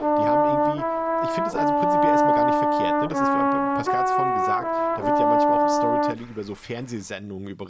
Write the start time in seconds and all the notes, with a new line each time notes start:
0.00 D4
0.77 E4
1.55 D4
3.09 C#4
3.85 F#4
4.61 E4
5.00 D4